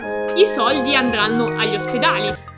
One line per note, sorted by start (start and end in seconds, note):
0.00 1.18 G#3
0.00 0.60 D#4
0.00 1.18 C5
0.00 1.18 G#5
0.60 1.18 F4
1.18 2.35 D#3
1.18 2.35 F#4
1.18 1.77 A#4
1.18 2.35 F#5
1.77 2.35 C5